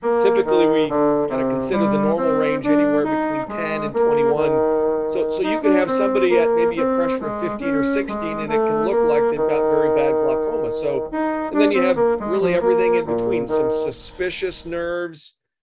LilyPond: \new Staff \with { instrumentName = "bassoon" } { \time 4/4 \tempo 4 = 138 ais4 dis4 d4 c4 | g4 c'4 d'4 dis'4 | gis4 ais4 dis2~ | dis8 dis'8 d'8 c'4 ais4 c'8~ |
c'8 gis4 cis'4 gis4 a8~ | a8 ais4 dis2~ dis8~ | dis4. dis'4 d'8 c'8 ais8 | gis8 f8 ais4 ais,4 dis4 | }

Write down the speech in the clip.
typically we kind of consider the normal range anywhere between 10 and 21. So, so you could have somebody at maybe a pressure of 15 or 16, and it can look like they've got very bad glaucoma. So, and then you have really everything in between some suspicious nerves,